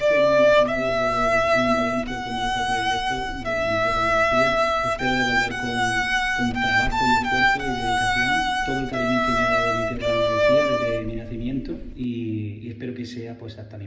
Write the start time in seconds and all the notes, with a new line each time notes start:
0.00 D5
0.67 E5
2.06 F#5
3.44 E5
4.98 G5
5.50 F#5
6.54 G5
6.91 A5
7.24 G5
7.59 F#5
8.92 E5
10.01 D5